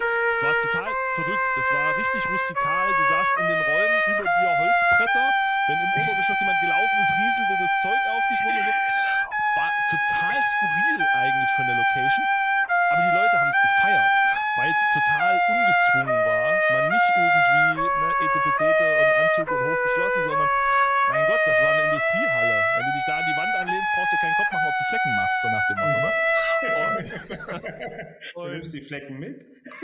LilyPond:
\new Staff \with { instrumentName = "trumpet" } { \time 4/4 \tempo 4 = 71 ais'4 c''2 cis''4 | dis''4 f''4 g''2~ | g''2. gis''4~ | gis''4 g''2 f''4 |
g''4 gis''4 f''4 dis''4 | f''4 cis''4 dis''4 b'4 | cis''4 dis''4 e''4 fis''4 | gis''4 fis''4. e''4. | }